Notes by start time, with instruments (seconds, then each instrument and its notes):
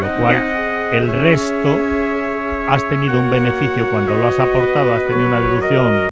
0.00 double bass C4, viola D#4, trumpet D#5 F#5
0.54 viola G#4
1.03 double bass C#4, trumpet C#5 E5
3.06 double bass A#3, viola F#4, trumpet F#5
4.07 double bass B3, trumpet D#5
4.59 trumpet B4
5.10 double bass F#3, trumpet C#5
5.61 trumpet A#4 D#5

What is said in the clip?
lo cual el resto has tenido un beneficio cuando lo has aportado, has tenido una deducción